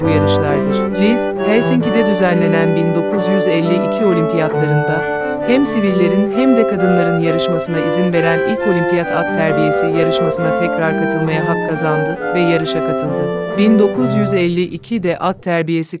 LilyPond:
<<
  \new Staff \with { instrumentName = "clarinet" } { \time 4/4 \tempo 4 = 133 g'4. a'8 b'4 cis''4 | d''4 b'2 d''4 | e''2 fis''2 | d''2 e''4 f''4 |
e''4 d''4 g''4 a''4 | g''4 f''4 e''4 f''4 | g''4 a''4 g''4 f''4 | e''4 d''2 e''4 | }
  \new Staff \with { instrumentName = "horn" } { \time 4/4 d'4 e'8 fis'8 g'2 | a'4 g'2 a'4 | b'4 a'2. | g'8 a'8 b'4 c''4 d''4 |
c''4 b'4 c''2 | d''2 c''2 | ais'4 gis'4 ais'4 gis'8 g'8~ | g'4 a'4 g'2 | }
  \new Staff \with { instrumentName = "horn" } { \time 4/4 b4 c'4 d'4 e'4 | d'1~ | d'4 cis'4 d'2~ | d'4 g'2.~ |
g'4 f'4 g'4 f'4 | d'4 g'2 c'8 d'8 | e'4 f'8 dis'8 cis'4 d'4 | c'4. b16 a16 b4 g4 | }
  \new Staff \with { instrumentName = "double bass" } { \time 4/4 g,4 g2 fis8 e8 | fis4 g2 fis4 | g4 a4 d4 d'8 c'8 | b8 a8 g4 c'4 b4 |
c'4 d'4 e'4 f'4 | b8 g8 a8 b8 c'8 ais8 a4 | g4 f4 ais4 b4 | c'4 f4 g4 c4 | }
>>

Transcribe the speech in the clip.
bu yarışlardır. Liz, Helsinki'de düzenlenen 1952 olimpiyatlarında, hem sivillerin hem de kadınların yarışmasına izin veren ilk olimpiyat at terbiyesi yarışmasına tekrar katılmaya hak kazandı ve yarışa katıldı. 1952'de at terbiyesi